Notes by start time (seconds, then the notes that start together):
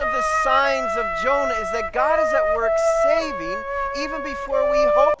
0.00 D#5
0.62 E5
1.93 D#5
2.60 E5
3.20 C#5
4.50 D5